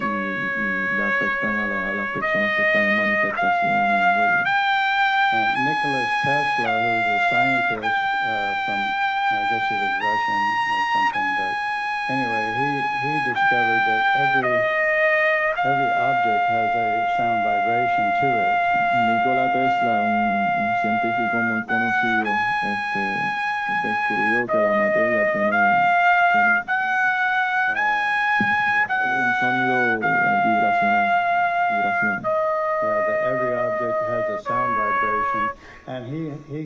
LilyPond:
\new Staff \with { instrumentName = "trumpet" } { \time 4/4 \tempo 4 = 54 cis''2 dis''4 f''4 | g''4 gis''4 f''4 g''4~ | g''4 ais''4 gis''2 | g''4 dis''4 f''2~ |
f''2.~ f''8 fis''8 | gis''2 dis''4 f''4 | fis''4 gis''4 fis''4 f''4~ | f''4 dis''2 cis''4 | }